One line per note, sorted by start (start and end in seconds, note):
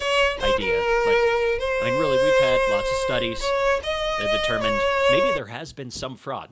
0.00 0.37 C#5
0.40 0.60 C5
0.60 1.58 A#4
1.58 3.38 C5
3.40 3.80 C#5
3.83 4.60 D#5
4.60 5.38 C#5